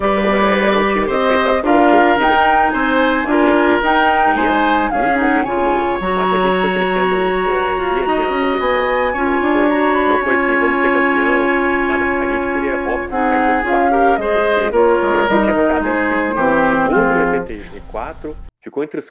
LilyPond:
<<
  \new Staff \with { instrumentName = "flute" } { \time 4/4 \tempo 4 = 110 d''2 dis''4 f''4 | g''4 gis''2 g''4 | gis''4 f''8 fis''8 gis''4 ais''4~ | ais''2.~ ais''8. gis''16~ |
gis''4.~ gis''16 ais''8 b''8 gis''4~ gis''16~ | gis''1 | fis''4 f''4 dis''4 cis''4 | dis''4 c''2 gis'4 | }
  \new Staff \with { instrumentName = "oboe" } { \time 4/4 b'2 c''4 ais'4~ | ais'4 c''4 ais'2 | c''4 gis'4 cis''2~ | cis''2~ cis''8. dis''4~ dis''16~ |
dis''8. cis''2.~ cis''16~ | cis''1 | gis'4. ais'8 c''4 ais'4~ | ais'4 gis'4 g'4 f'4 | }
  \new Staff \with { instrumentName = "clarinet" } { \time 4/4 g'2. f'4 | dis'2 f'4 dis'4~ | dis'4 cis'8 dis'8 f'4 fis'4~ | fis'1~ |
fis'8. f'4 fis'4 f'4~ f'16~ | f'1 | dis'4 f'8 g'8 gis'4 f'4 | dis'2 c'2 | }
  \new Staff \with { instrumentName = "bassoon" } { \time 4/4 g2 c'4 d'4 | dis'4 c'4 d'4 dis'4 | gis4 cis'4 cis4 fis4~ | fis4.~ fis16 fis'8 f'8 dis'8 cis'8 b16~ |
b8. cis'8 d'4. cis'4~ cis'16~ | cis'1 | c'4 cis'4 gis4 ais8 gis8 | g8 dis8 gis4 e4 f4 | }
>>